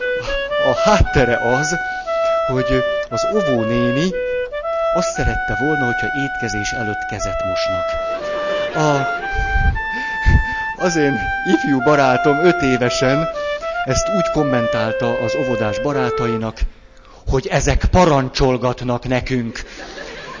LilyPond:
\new Staff \with { instrumentName = "clarinet" } { \time 4/4 \tempo 4 = 117 b'8 cis''8 d''8 e''8 fis''2 | e''4 d''4 e''8 d''8 cis''4 | b'8. d''16 e''4 fis''2~ | fis''2 e''2 |
d''4 f''4 g''4 a''4~ | a''4 g''2 f''4~ | f''4 e''4 d''8 e''16 f''16 e''4 | d''4 c''2 a'4 | }